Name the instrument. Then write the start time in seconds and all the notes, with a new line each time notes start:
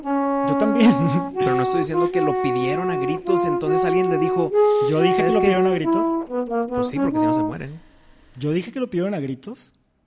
saxophone
0.00 C#4
1.31 F#4
1.89 F4
2.09 F#4
3.21 F4
3.62 F#4
4.49 G#4
4.93 F#4
5.80 E4
6.27 B3
6.47 A#3
6.68 B3
6.92 C#4
7.11 D#4